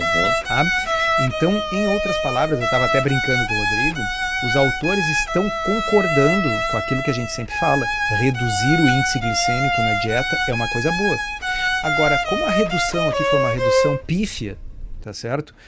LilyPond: \new Staff \with { instrumentName = "violin" } { \time 4/4 \tempo 4 = 137 e''4 fis''4 e''4 dis''4~ | dis''2 e''4 fis''4 | gis''4 fis''2 gis''4 | e''1~ |
e''4 gis''2 fis''4~ | fis''4 f''2 fis''4 | gis''2 fis''4 f''4 | dis''4 f''8 dis''8 cis''4 c''4 | }